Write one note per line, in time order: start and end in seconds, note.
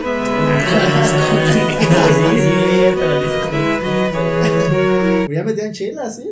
0.00 0.60 G#3
0.00 0.61 B3
0.00 0.58 B4
0.00 1.19 E5
0.60 1.18 A#3
0.60 1.79 F#4
0.60 1.49 C#5
1.18 1.77 B3
1.18 1.77 D#5
1.49 2.36 B4
1.79 2.35 E3
1.79 2.34 G#4
1.79 2.96 C#5
2.34 2.93 F#3
2.34 3.50 F#4
2.34 2.95 A#4
2.93 3.22 B3
2.93 4.70 B4
2.93 3.51 D#5
3.25 3.52 A#3
3.51 3.81 G#3
3.51 3.80 E4
3.51 3.80 E5
3.81 4.10 F#3
3.81 4.10 F#4
3.81 4.12 D#5
4.10 4.68 E3
4.10 4.70 G#4
4.10 5.27 C#5
4.68 5.27 F#3
4.68 4.99 F#4
4.68 5.27 A#4
5.00 5.27 E4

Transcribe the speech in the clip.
Me acuerdo que Ah, sí, cierto, las discotecas. Pero ya metían chelas, ¿eh?